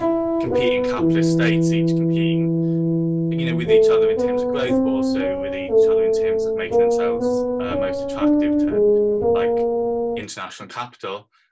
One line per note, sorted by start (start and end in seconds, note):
0.00 0.48 E4
0.51 0.98 B3
0.98 3.63 E3
3.66 4.16 A3
4.16 4.67 B3
4.68 5.18 C4
5.18 5.68 C#4
5.68 6.69 A3
6.71 7.19 A#3
7.19 7.69 B3
7.70 8.19 C#4
8.19 8.69 D4
8.70 9.20 G#3
9.21 10.22 A#3